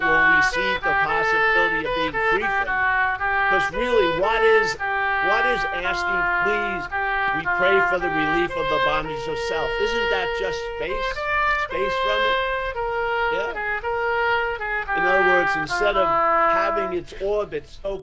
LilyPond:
\new Staff \with { instrumentName = "oboe" } { \time 4/4 \tempo 4 = 113 fis'4 b'8 g'8 a'4. b'8 | a'8 g'8 fis'4 g'4 b'4 | a'4 g'2 f'4~ | f'4 g'4 f'4 g'4 |
c''4 ais'2.~ | ais'8 c''8 d''4 c''2 | ais'4. gis'8 ais'4. gis'8 | g'4. f'8 e'2 | }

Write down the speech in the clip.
will receive the possibility of being free from it. Because really, what is what is asking, please, we pray for the relief of the bondage of self? Isn't that just space? Space from it? Yeah. In other words, instead of having its orbit so